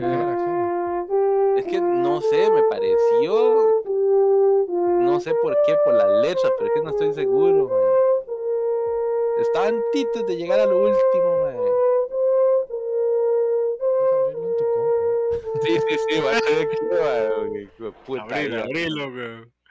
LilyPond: \new Staff \with { instrumentName = "horn" } { \time 4/4 \tempo 4 = 109 f'2 g'4 f'4 | a'4 ais'4 a'4 g'4~ | g'8 f'4 ais'8 d''4. c''8 | ais'8 gis'8 g'4 c''4 ais'4~ |
ais'2. c''4~ | c''4 b'4 c''4 ais'4~ | ais'4 c''4 ais'2 | a'1 | }